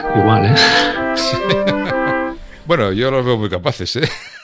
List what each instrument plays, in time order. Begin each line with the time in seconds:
0.00 bassoon D#3, clarinet A#3, oboe G4, flute G5
0.46 bassoon A3, clarinet C4, oboe A4, flute F5
0.71 bassoon B3, clarinet D4
0.92 bassoon C4, clarinet E4, oboe G4, flute E5
1.17 oboe C5
1.30 clarinet F4
1.39 bassoon G3, clarinet G4, flute D5
1.64 clarinet D4, oboe B4
1.87 bassoon C4, clarinet E4, oboe G4, flute C5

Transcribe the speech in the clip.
igual, ¿eh? Bueno, yo los veo muy capaces, ¿eh?